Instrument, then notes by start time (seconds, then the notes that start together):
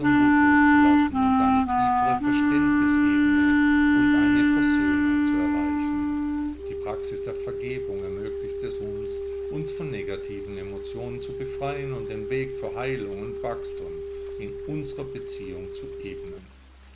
clarinet
0.00 D4
1.10 C4
1.65 B3
2.20 D4
6.55 G4